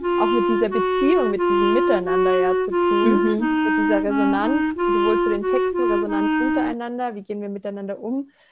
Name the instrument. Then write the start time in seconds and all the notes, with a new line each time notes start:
clarinet
0.00 F4
0.67 F#4
1.35 F4
2.03 F#4
2.68 F4
3.38 D#4
4.05 C#4
4.39 D#4
4.75 F4
5.39 F#4
5.72 F4
6.05 D#4